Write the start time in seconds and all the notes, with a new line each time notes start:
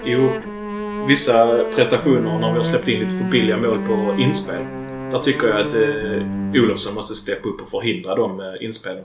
0.00 A3
0.44 G#3
1.20 A3
2.01 E3
2.81 F#3
3.64 G3
4.43 C3
5.20 D3
6.00 G2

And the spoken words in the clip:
Jo, vissa prestationer när vi har släppt in lite för billiga mål på inspel. Där tycker jag att eh, Olofsson måste steppa upp och förhindra de eh, inspelen.